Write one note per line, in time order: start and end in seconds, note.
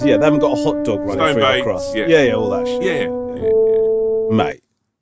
0.00 1.11 D4
1.13 2.25 C#4
2.25 3.39 B3
3.40 4.52 A3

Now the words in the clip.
Yeah, they haven't got a hot dog running Stone through the crust. yeah. Yeah. yeah, all that shit. Yeah. yeah, yeah. yeah. mate,